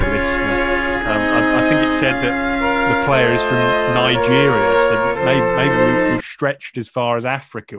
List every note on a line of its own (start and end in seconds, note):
0.00 1.03 C#4
0.00 1.01 F4
0.00 2.58 G#4
0.00 1.00 C#5
1.02 2.05 C4
1.02 2.05 D#4
1.02 2.04 D#5
2.04 3.08 C#4
2.04 5.67 F4
2.04 3.07 F5
2.60 3.11 A#4
3.10 4.13 A3
3.10 4.13 C5
3.10 4.13 D#5
4.13 5.16 A#3
4.13 5.14 A#4
4.13 5.16 C#5
5.14 6.20 F3
5.14 6.17 A4
5.14 6.19 C5
5.67 6.19 D#4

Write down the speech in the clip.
a listener. Um, I, I, think it said that the player is from Nigeria, so maybe maybe we, have stretched as far as Africa,